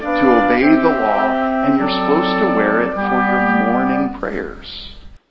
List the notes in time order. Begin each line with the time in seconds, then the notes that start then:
0.00 B3 D4 D5 F5
0.59 C4 G4 E5
1.78 F#3 A4 D5
2.94 G3 B3 G4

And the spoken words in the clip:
to obey the law, and you're supposed to wear it for your morning prayers.